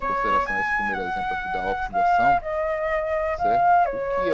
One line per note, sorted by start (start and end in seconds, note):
0.00 0.46 C#5
0.46 0.93 G#5
0.93 1.89 F#5
1.92 2.40 F5
2.41 3.37 D#5
3.38 3.85 F5
3.85 4.33 C#5